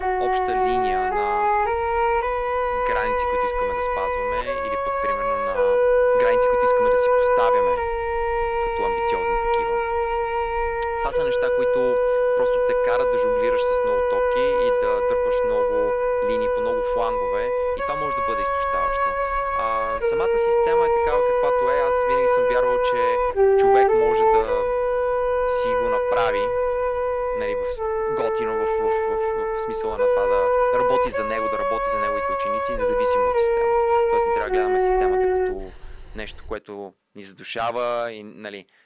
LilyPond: \new Staff \with { instrumentName = "flute" } { \time 4/4 \tempo 4 = 54 fis'4 gis'8 ais'8 b'2 | cis''4 b'2 ais'4~ | ais'2 b'2~ | b'1 |
cis''2 ais'4 b'4~ | b'4 g'8 a'8 b'2~ | b'4 a'2 b'4 | cis''4. b'8 ais'4 fis'4 | }